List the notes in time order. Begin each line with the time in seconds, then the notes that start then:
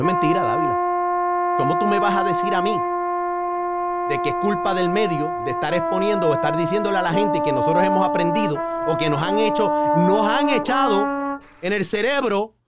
0.00 F4
5.68 E4
7.10 D4
8.53 E4
9.24 D4
10.69 C#4